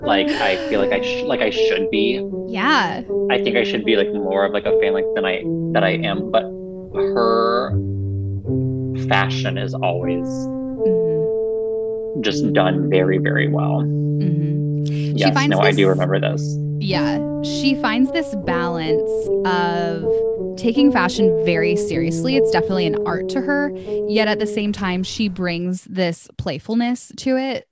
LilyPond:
\new Staff \with { instrumentName = "tuba" } { \time 4/4 \tempo 4 = 78 d'8 cis'8 b4 a8 g8 fis4 | g4 gis4 a4 e4 | fis4 g4 g,4 c4~ | c4 c'4 a2 |
d1~ | d2 d'4. cis'8 | b8 a8 g4 a8 fis8 b8 a8 | gis8 e8 a8 gis8 fis4 gis4 | }